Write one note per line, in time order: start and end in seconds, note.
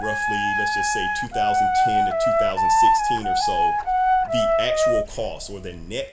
0.00 1.27 G#5
1.31 2.10 F#5
2.10 2.52 E5
2.55 2.98 A5
2.98 3.19 G#5
3.22 3.40 F#5
3.40 3.82 G#5
3.84 4.26 F#5
4.27 4.65 E5
4.65 5.07 D#5